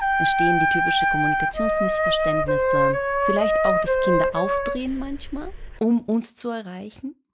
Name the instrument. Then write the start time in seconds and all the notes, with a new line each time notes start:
flute
0.00 G5
1.53 D#5
2.47 C5
2.92 C#5
3.38 D#5
3.86 C5
4.33 C#5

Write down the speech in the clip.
Entstehen die typische Kommunikationsmissverständnisse, vielleicht auch das Kinder aufdrehen manchmal, um uns zu erreichen.